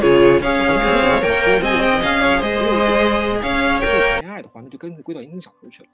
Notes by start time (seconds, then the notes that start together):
0.00 C#3 F4 G#4 C#5
0.41 C#4 G#4 C#5 F5
0.83 C4
1.21 A#3 A#4 G5
1.61 C4 G#4 D#5 G#5
1.82 G5
2.02 C#4 F5
2.21 C#5
2.37 G#3 C5 D#5
3.42 C#4 C#5 F5
3.80 A#3 A#4 G5